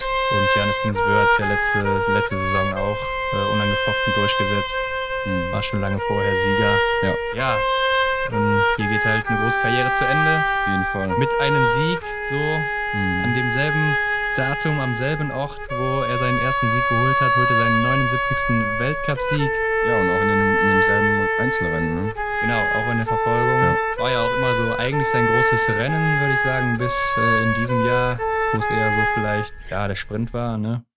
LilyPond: \new Staff \with { instrumentName = "oboe" } { \time 4/4 \tempo 4 = 65 c''4 ais'8 gis'8 ais'8 cis''8 c''4~ | c''2~ c''8 ais'4. | c''4 ais'8 gis'8 g'2 | ais'4 gis'2.~ |
gis'4 cis''2.~ | cis''8. b'16 a'2. | gis'4 a'4 b'4 a'4 | gis'4 cis''4 b'8 a'8 gis'4 | }